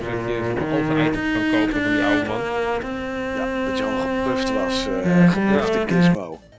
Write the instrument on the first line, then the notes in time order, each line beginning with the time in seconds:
cello
0.00 A#2
0.59 D#3
1.14 D#4
1.71 D4
2.26 A#3
2.82 C4
5.04 F3
5.33 G3
5.59 A3
5.89 F3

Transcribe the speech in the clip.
Zodat je zeg maar al zijn items kan kopen van die oude man. Ja, dat je gewoon gebufft was. eh gebufte gizmo.